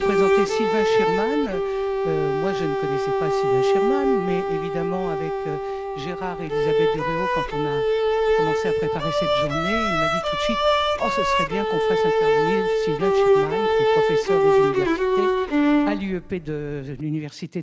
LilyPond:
\new Staff \with { instrumentName = "violin" } { \time 4/4 \tempo 4 = 120 g'4 a'2 g'4~ | g'1~ | g'1~ | g'4 a'4 b'4 a'4~ |
a'2 d''4 e''4~ | e''8 d''4. cis''4 a'4~ | a'2 g'4 a'4~ | a'8 g'4 fis'16 e'16 fis'4 d'4 | }